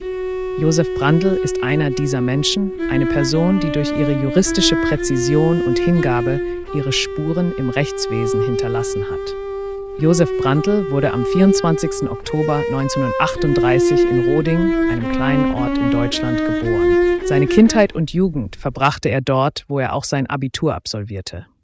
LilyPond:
\new Staff \with { instrumentName = "viola" } { \time 4/4 \tempo 4 = 108 fis'1~ | fis'4 e'4 d'2 | e'4 f'2. | g'1~ |
g'2 fis'4 g'4~ | g'2 ais'4 c''4 | f'2 e'4 c'4 | cis'4 dis'4 f'4 fis'8 f'16 dis'16 | }